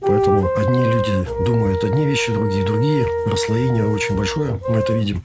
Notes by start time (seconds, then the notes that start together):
0.02 G4
0.41 C5
1.26 A#4
4.61 C5